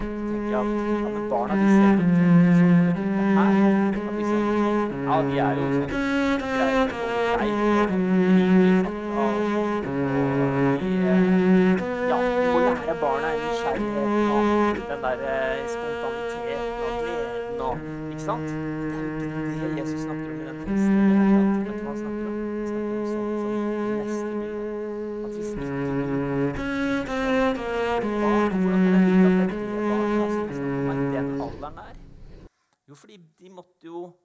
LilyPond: \new Staff \with { instrumentName = "cello" } { \time 4/4 \tempo 4 = 61 gis4. g8 f4 g4 | gis4 cis4 cis'8 c'8 ais8 gis8 | fis4 gis4 cis4 fis4 | b4 ais4 gis4 ais4~ |
ais2 dis2~ | dis4 g4 gis2~ | gis2 cis4 cis'8 c'8 | ais8 gis8 fis4 gis4 cis4 | }